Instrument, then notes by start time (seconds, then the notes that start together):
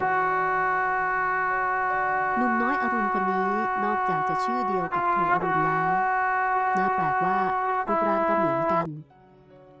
trombone
0.00 F#4
4.91 F4
5.41 F#4
7.87 E4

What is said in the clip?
หนุ่มน้อยอรุณคนนี้นอกจากจะชื่อเดียวกับครูอรุณแล้วน่าแปลกว่ารูปร่างก็เหมือนกัน